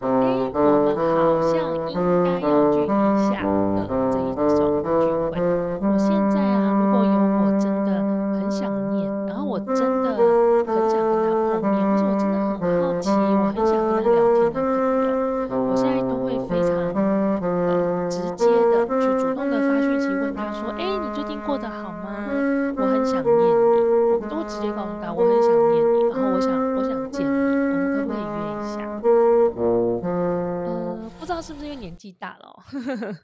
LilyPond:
\new Staff \with { instrumentName = "bassoon" } { \time 4/4 \tempo 4 = 62 c8 d8 e4 f8 d8 g8 g,8 | c8 d8 e8 f8 g2~ | g2 c'8 ais8 a4 | g4 f8 g8 a8 ais8 c'4 |
c4 f8 g8 f4 ais8 c'8 | cis'4 gis2 cis'8 c'8 | ais4 gis4 ais4 c'4 | cis'4 gis4 ais8 ais,8 f4 | }